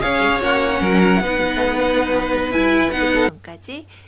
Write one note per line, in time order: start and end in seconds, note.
0.00 0.40 C#4
0.00 0.40 G#4
0.00 0.81 C#5
0.00 0.41 F5
0.40 0.80 A#3
0.40 1.22 C#4
0.40 2.51 F#5
0.80 1.20 F#3
0.80 1.21 A#4
1.20 2.50 B3
1.20 2.53 D#4
1.20 3.12 B4
2.50 2.90 E4
2.50 2.91 E4
2.50 2.91 G#5
2.91 3.29 B3
2.91 3.29 D#4
2.91 3.29 F#5
3.14 3.29 A4